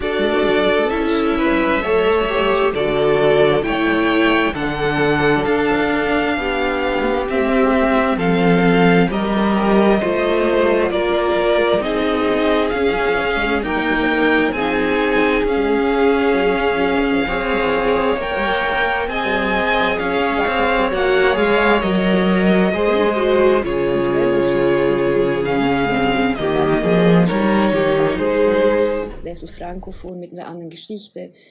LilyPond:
<<
  \new Staff \with { instrumentName = "violin" } { \time 4/4 \tempo 4 = 66 d''4 e''2 d''4 | g''4 fis''4 f''2 | e''4 f''4 dis''2 | d''4 dis''4 f''4 g''4 |
gis''4 f''2. | g''4 gis''4 f''4 fis''8 f''8 | dis''2 cis''2 | f''4 dis''4 cis''4 c''4 | }
  \new Staff \with { instrumentName = "violin" } { \time 4/4 a'4. b'8 cis''4 a'4 | cis''4 a'2 g'4~ | g'4 a'4 ais'4 c''4 | ais'4 gis'2 ais'4 |
gis'2. cis''4~ | cis''4 dis''4 cis''2~ | cis''4 c''4 gis'2~ | gis'4 g'8 gis'8 ais'8 g'8 gis'4 | }
  \new Staff \with { instrumentName = "viola" } { \time 4/4 fis'4 e'4 a'8 g'8 fis'4 | e'4 d'2. | c'2 g'4 f'4~ | f'4 dis'4 cis'4 ais4 |
dis'4 cis'2 gis'4 | ais'4 gis'2 fis'8 gis'8 | ais'4 gis'8 fis'8 f'2 | cis'8 c'8 ais4 dis'2 | }
  \new Staff \with { instrumentName = "cello" } { \time 4/4 d'4 cis'4 a4 d4 | a4 d4 d'4 b4 | c'4 f4 g4 a4 | ais4 c'4 cis'4 dis'4 |
c'4 cis'2 c'4 | ais4 c'4 cis'8 c'8 ais8 gis8 | fis4 gis4 cis2~ | cis4 dis8 f8 g8 dis8 gis4 | }
>>